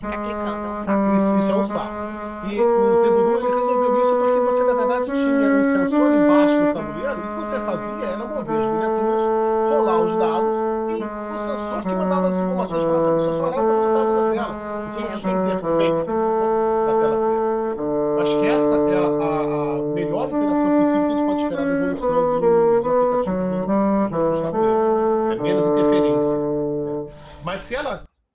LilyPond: \new Staff \with { instrumentName = "bassoon" } { \time 4/4 \tempo 4 = 71 gis4 g4 gis4 ais4 | b2 cis'4 d'4 | gis2 a2~ | a4 gis4 fis4 e4 |
a4 gis4 fis8 e8 a4~ | a4 d2. | d'4. cis'8 b8 ais8 b8 fis8 | g8 e8 a4 d2 | }